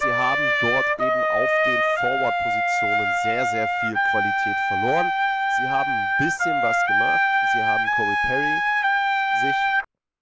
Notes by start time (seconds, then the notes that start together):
0.00 D5
0.98 D#5
1.96 F5
3.93 G5
6.39 F5
6.87 G5
7.85 G#5
8.83 G5